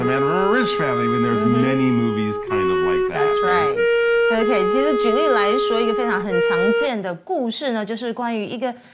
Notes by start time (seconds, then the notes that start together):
0.00 G#4
2.47 F#4
3.14 G#4
3.74 A#4
4.37 G#4
6.28 A#4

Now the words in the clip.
a man from a rich family. I mean, there's mm-hmm. many movies kind of like that. That's right. OK，其实举例来说，一个非常很常见的故事呢，就是关于一个